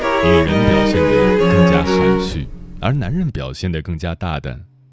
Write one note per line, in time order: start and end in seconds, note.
0.00 0.45 E4
0.00 0.23 G4
0.00 0.22 A#4
0.00 0.47 C#5
0.22 0.45 G#4
0.22 0.46 G#4
0.45 0.91 G3
0.45 1.38 D#4
0.45 0.92 A#4
0.45 0.93 D#5
0.92 1.15 G#3
0.92 1.84 G#4
0.92 1.38 B4
1.15 1.38 F#3
1.38 1.83 F3
1.38 2.30 C#4
1.38 1.83 C#5
1.83 2.29 F#3
1.83 2.30 F#4
1.83 2.29 A#4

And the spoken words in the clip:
女人表现得更加含蓄，而男人表现得更加大胆。